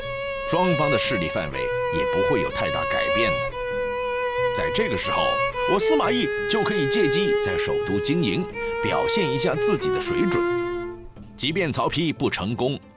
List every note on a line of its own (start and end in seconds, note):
0.00 1.50 C#5
1.53 2.50 B4
2.50 3.50 C#5
3.51 5.01 B4
5.02 5.52 C#5
5.53 5.78 B4
5.78 6.02 A4
6.02 8.52 G#4
8.53 9.53 A#4
9.54 9.79 G#4
9.80 10.05 F#4
10.05 11.05 F4